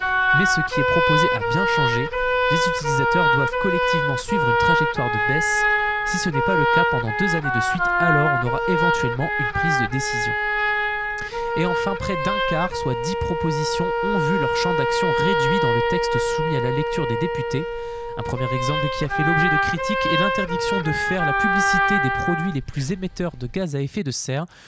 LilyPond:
\new Staff \with { instrumentName = "oboe" } { \time 4/4 \tempo 4 = 85 fis'4 b'4 ais'4 b'4 | ais'4 b'4 ais'4 gis'4~ | gis'4 ais'4 gis'8 fis'8 f'4 | ais'4 gis'8 g'8 gis'2 |
ais'4 c''4 ais'2~ | ais'1~ | ais'2 c''4 g'4 | c''4 ais'8 gis'8 g'2 | }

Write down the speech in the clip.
mais ce qui est proposé a bien changé. Les utilisateurs doivent collectivement suivre une trajectoire de baisse. Si ce n'est pas le cas pendant deux années de suite, alors on aura éventuellement une prise de décision. Et enfin, près d'un quart, soit 10 propositions, ont vu leur champ d'action réduit dans le texte soumis à la lecture des députés. Un premier exemple qui a fait l'objet de critiques est l'interdiction de faire la publicité des produits les plus émetteurs de gaz à effet de serre